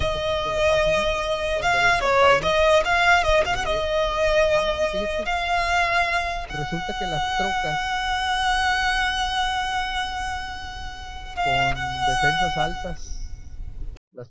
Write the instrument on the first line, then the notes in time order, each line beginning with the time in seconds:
violin
0.00 D#5
1.62 F5
2.00 C#5
2.42 D#5
2.84 F5
3.23 D#5
3.45 F5
3.55 F#5
3.65 D#5
5.25 F5
6.49 F#5
11.35 F5
11.74 F#5